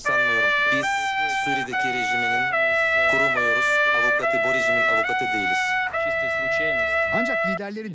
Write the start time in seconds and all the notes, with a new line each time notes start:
0.04 D5
0.82 G5
1.72 F#5
2.52 E5
3.35 D5
4.21 E5
5.04 F#5
5.92 E5